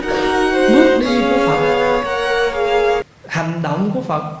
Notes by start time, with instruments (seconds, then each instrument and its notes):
0.00 cello D#4, viola F#4, violin A#4 F#5
0.53 violin C5
1.02 cello C#4, viola G#4, violin C#5 F5
1.52 cello B3
2.03 cello A#3, viola A#4, violin F#5
2.52 viola G#4, violin F5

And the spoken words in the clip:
Bước đi của phật, hành động của phật,